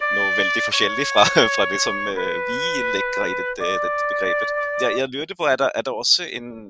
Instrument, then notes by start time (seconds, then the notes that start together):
trumpet
0.00 D5
0.72 C#5
2.15 B4
3.59 D5